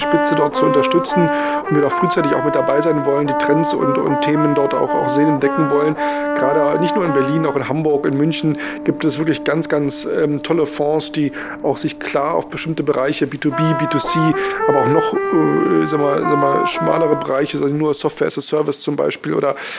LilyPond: \new Staff \with { instrumentName = "trombone" } { \time 4/4 \tempo 4 = 111 d'4 c'4 d'4 g'8 f'8 | e'2 d'4 c'8 d'8 | e'4 d'4 cis'4 d'4~ | d'4 cis'4 d'2~ |
d'1~ | d'1~ | d'4 e'4 f'8 g'8 a'4 | g'2 f'4 e'4 | }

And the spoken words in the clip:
Spitze dort zu unterstützen und wir da frühzeitig auch mit dabei sein wollen, die Trends und, und Themen dort auch, auch sehen und decken wollen. Gerade nicht nur in Berlin, auch in Hamburg, in München gibt es wirklich ganz, ganz ähm, tolle Fonds, die auch sich klar auf bestimmte Bereiche, B2B, B2C, aber auch noch, äh, sag mal, sag mal, schmalere Bereiche, also nur Software as a Service zum Beispiel oder